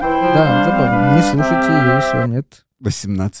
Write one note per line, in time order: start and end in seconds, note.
0.00 0.20 E3
0.00 0.44 E4
0.00 0.91 C5
0.00 0.43 G5
0.20 0.43 F3
0.43 1.36 G3
0.43 0.67 D4
0.43 1.34 F5
0.68 0.90 C4
0.90 1.35 D4
0.90 1.36 B4
1.36 1.83 C3
1.36 2.26 C4
1.36 2.26 G4
1.36 2.26 E5
1.84 2.26 C4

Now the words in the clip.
Да, забавно. Не слушайте ее, если вам нет 18.